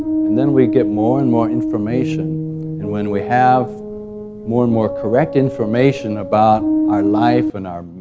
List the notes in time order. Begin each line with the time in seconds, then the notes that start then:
0.00 D#4
1.87 D#3
2.81 G#3
4.69 C#4
6.56 D#4